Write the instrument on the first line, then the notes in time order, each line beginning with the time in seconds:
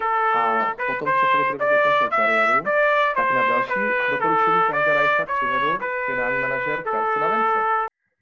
trumpet
0.00 A4
0.78 B4
1.05 C5
1.59 D5
2.11 E5
2.65 D5
3.15 C5
3.68 B4
4.20 A4
4.72 D5
5.27 C#5
5.80 B4
6.85 A4